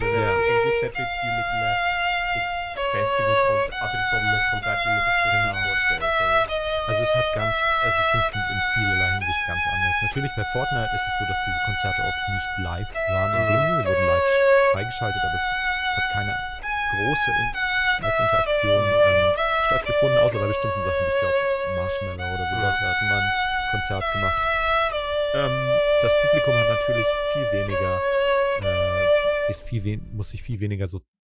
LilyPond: \new Staff \with { instrumentName = "violin" } { \time 4/4 \tempo 4 = 65 ais'4 f''2 cis''4 | fis''4 f''4 fis''8 e''8 dis''4 | e''4 fis''4 gis''4 fis''4~ | fis''2 e''4 cis''4 |
fis''2 gis''4 fis''8 e''8 | d''4 e''8 d''8 cis''2 | fis''2 e''4 d''4~ | d''2 cis''4 d''4 | }